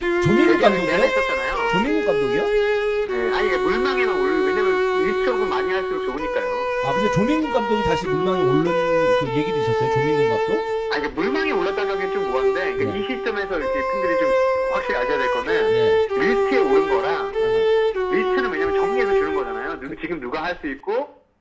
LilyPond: \new Staff \with { instrumentName = "violin" } { \time 4/4 \tempo 4 = 97 f'4 c''4. ais'8 gis'4~ | gis'4 fis'2.~ | fis'2 b'2 | ais'4 fis'4 b'4 a'4~ |
a'2 g'2~ | g'2 c''2 | b'4 a'4 g'2 | a'4 fis'4 g'2 | }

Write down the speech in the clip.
조민구 대결을 감독이요? 조민구 감독이요? 예, 아니 물망에만 올리 왜냐면 리스업은 많이 할수록 좋으니까요. 아 근데 조민구 감독이 다시 물망에 오른 그 얘기도 있었어요. 조민구 감독? 아니 그러니까 물망에 올랐다고 하기엔 좀 뭐한데 그러니까 네. 이 시점에서 이렇게 팬들이 좀 확실히 아셔야 될 거는 네. 리스트에 오른 거랑 아하. 리스트는 왜냐면 정리해서 주는 거잖아요. 누, 지금 누가 할 수 있고